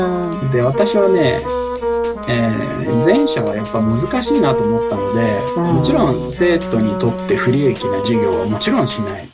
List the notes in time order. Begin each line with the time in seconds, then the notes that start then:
0.00 G#3
0.72 A#3
1.42 B3
1.80 A#3
2.14 G#3
2.83 D#3
3.55 G#3
4.24 A#3
4.93 B3
5.61 B2
6.36 F#3
7.79 B3
8.11 A#3
8.48 G#3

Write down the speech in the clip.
で私はね、えー、前者はやっぱ難しいなと思ったので、もちろん生徒にとって不利益な授業はもちろんしない。